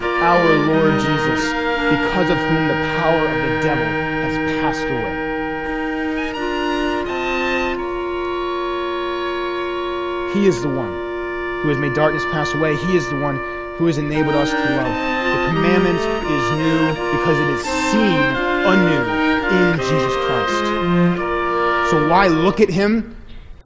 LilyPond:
<<
  \new Staff \with { instrumentName = "oboe" } { \time 4/4 \tempo 4 = 85 d''4 dis''4 f''4 g''4~ | g''1~ | g''8. gis''16 ais''4 a''4 ais''4~ | ais''1~ |
ais''1 | g''4 a''4 ais''2~ | ais''4 a''8 g''8 f''4 g''8 f''8 | dis''2 d''2 | }
  \new Staff \with { instrumentName = "oboe" } { \time 4/4 ais'1~ | ais'1~ | ais'2 dis''4 cis''4~ | cis''2. d''4~ |
d''1 | ais'4 dis''2 d''8 c''8 | d''4 c''4. ais'4. | c''2 ais'2 | }
  \new Staff \with { instrumentName = "clarinet" } { \time 4/4 f'4 dis'4. d'8 dis'4~ | dis'1~ | dis'4 f'2.~ | f'1~ |
f'1 | dis'4. f'8 g'4 f'8 dis'8 | f'4 dis'4 f'4 dis'8 f'8 | g'4 f'2. | }
  \new Staff \with { instrumentName = "cello" } { \time 4/4 ais8 gis8 g8 dis8 ais4 dis4~ | dis1 | dis'4 d'4 c'4 ais4~ | ais1~ |
ais1 | dis'8 d'8 c'4 g8 a8 ais4~ | ais4 c'4 d'4 dis'8 d'8 | c'8 ais8 gis8 f8 ais2 | }
>>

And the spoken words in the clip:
our Lord Jesus, because of whom the power of the devil has passed away. He is the one who has made darkness pass away. He is the one who has enabled us to love. The commandment is new because it is seen anew in Jesus Christ. So why look at him?